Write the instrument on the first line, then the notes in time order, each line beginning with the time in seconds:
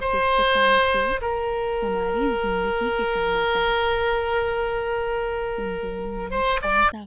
oboe
0.00 C5
1.21 A#4
6.30 C5
6.61 D5